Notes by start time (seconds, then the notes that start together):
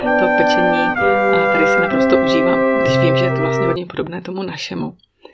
0.00 B3 D4 D5 G5
0.95 G3 G4 B4 F5
1.88 C4 C5 E5
2.86 C3
3.30 A#4